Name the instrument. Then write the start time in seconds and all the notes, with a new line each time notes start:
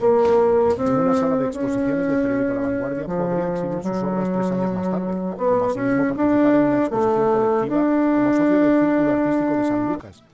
bassoon
0.00 A#3
0.76 C4
1.52 C#4
3.06 F3
3.83 F#3
5.37 B3
5.74 C#4
6.16 D4
6.90 A3
7.67 D4